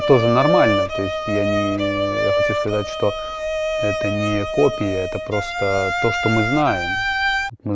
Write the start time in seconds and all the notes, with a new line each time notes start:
0.00 D5
0.89 D#5
1.78 D5
2.67 D#5
5.31 F5
6.65 G5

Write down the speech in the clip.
тоже нормально. То есть я, не, я хочу сказать, что это не копия, это просто то, что мы знаем. Мы